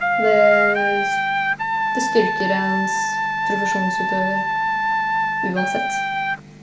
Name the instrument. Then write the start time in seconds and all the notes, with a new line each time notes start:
trumpet
0.00 F5
0.75 G5
1.58 A5
5.56 G5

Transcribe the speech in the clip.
Det, det styrker ens profesjonsutøver uansett.